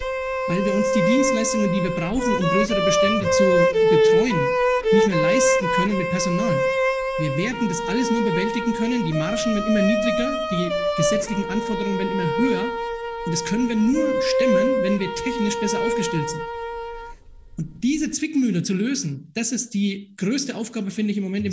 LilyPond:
\new Staff \with { instrumentName = "violin" } { \time 4/4 \tempo 4 = 112 c''1 | b'8 cis''8 d''4 c''4 a'4 | b'4 a'8 c''4 b'8 c''4~ | c''2 ais'2~ |
ais'4 dis''2. | d''4 ais'2.~ | ais'2 c''2 | ais'1 | }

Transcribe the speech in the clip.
Weil wir uns die Dienstleistungen, die wir brauchen, um größere Bestände zu betreuen, nicht mehr leisten können mit Personal. Wir werden das alles nur bewältigen können. Die Margen werden immer niedriger, die gesetzlichen Anforderungen werden immer höher. Und das können wir nur stemmen, wenn wir technisch besser aufgestellt sind. Und diese Zwickmühle zu lösen, das ist die größte Aufgabe, finde ich, im Moment im